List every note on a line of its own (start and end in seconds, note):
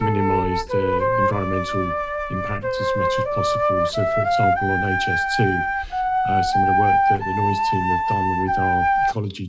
0.00 0.65 A4
0.68 0.99 B4
0.99 1.31 C5
1.31 2.61 D5
2.62 3.25 C5
3.25 3.90 D5
3.93 4.24 E5
4.24 4.55 F5
4.55 5.85 G5
5.90 6.52 F#5
6.52 7.17 G5
7.19 8.47 A5
8.47 9.12 G5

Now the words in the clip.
minimise their environmental impact as much as possible. So, for example, on HS2, uh, some of the work that the noise team have done with our ecology